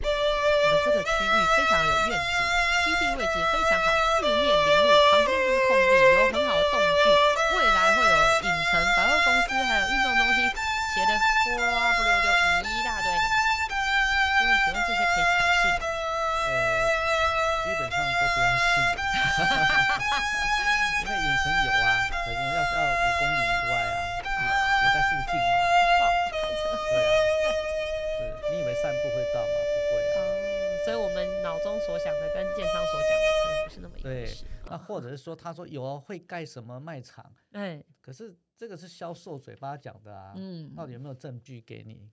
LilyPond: \new Staff \with { instrumentName = "violin" } { \time 4/4 \tempo 4 = 57 d''4 e''4 f''4 e''4 | d''4 c''4 d''4 e''4 | f''4 g''4 a''4 f''4 | a''4 g''4 f''4 e''4~ |
e''4 f''4 g''4 gis''4 | g''4 f''2 g''4 | f''4 dis''2 d''4~ | d''2. dis''4 | }